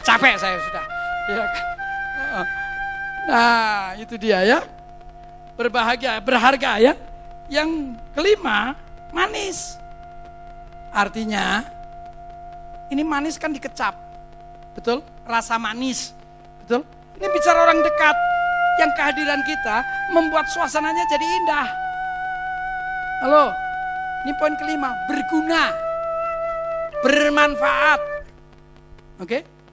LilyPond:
\new Staff \with { instrumentName = "flute" } { \time 4/4 \tempo 4 = 68 dis''4 f''4 g''2 | f''1~ | f''1~ | f''1~ |
f''2.~ f''8 d''8~ | d''8 f''4 g''2 a''8~ | a''8 fis''2.~ fis''8~ | fis''4 e''4. d''4. | }